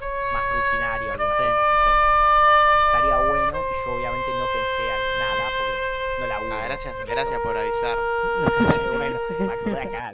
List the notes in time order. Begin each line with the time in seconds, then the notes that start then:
0.00 C#5
1.18 D5
3.52 C5
7.07 A#4